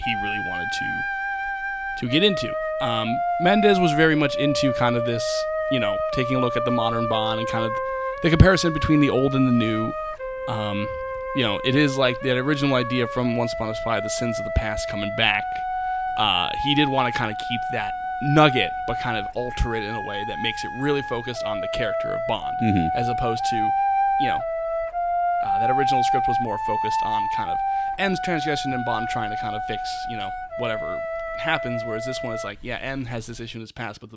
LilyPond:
\new Staff \with { instrumentName = "flute" } { \time 4/4 \tempo 4 = 59 g''2 dis''4 f''4 | d''4 dis''4 d''4 c''4 | cis''4 dis''4 c''2 | cis''4 e''2 fis''4 |
gis''4 fis''2 gis''4~ | gis''4 e''4 fis''4 g''4 | e''8 f''8 g''4 a''4 g''8 fis''8~ | fis''2 e''2 | }